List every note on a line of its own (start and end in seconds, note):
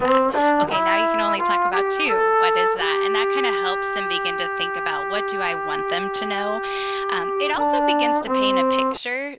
0.00 0.33 C4
0.34 0.68 D4
0.71 1.39 E4
1.39 1.72 F4
1.72 2.07 G4
2.08 2.77 A4
2.78 7.56 G4
7.56 8.25 D4
8.26 8.95 C4